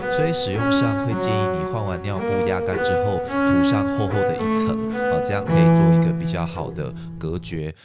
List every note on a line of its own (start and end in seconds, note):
0.00 0.55 B3
0.57 1.10 C#4
1.10 2.19 F#3
2.19 2.73 A#3
2.76 3.28 B3
3.28 4.10 C#4
4.13 4.39 B3
4.39 4.92 A3
4.92 5.47 B3
5.48 6.57 E3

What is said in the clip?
所以使用上会建议你换完尿布压干之后，涂上厚厚的一层，好，这样可以做一个比较好的隔绝。